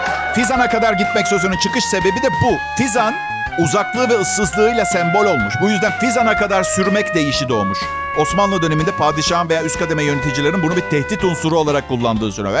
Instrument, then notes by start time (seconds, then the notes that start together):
trumpet
0.00 F#5
0.52 F5
1.51 A#5
2.49 G#5
3.50 F#5
4.52 F5
5.50 F#5
5.97 F5
6.50 D#5
7.50 C#5
9.50 B4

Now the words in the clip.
Fizan'a kadar gitmek sözünün çıkış sebebi de bu. Fizan uzaklığı ve ıssızlığıyla sembol olmuş. Bu yüzden Fizan'a kadar sürmek deyişi doğmuş. Osmanlı döneminde padişahın veya üst kademe yöneticilerin bunu bir tehdit unsuru olarak kullandığı söyleniyor.